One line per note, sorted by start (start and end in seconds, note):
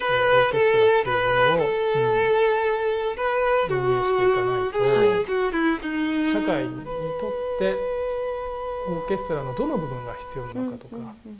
0.00 0.51 B4
0.51 1.04 A4
1.05 1.57 B4
1.58 3.16 A4
3.17 3.69 B4
3.69 4.72 F#4
4.72 5.25 G#4
5.28 5.52 F#4
5.52 5.78 E4
5.82 6.84 D#4
6.84 10.52 B4